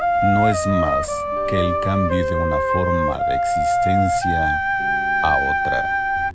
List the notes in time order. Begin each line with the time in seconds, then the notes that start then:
0.00 F5
0.52 D#5
1.06 D5
2.09 C5
3.17 F5
4.20 G5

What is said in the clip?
no es más que el cambio de una forma de existencia a otra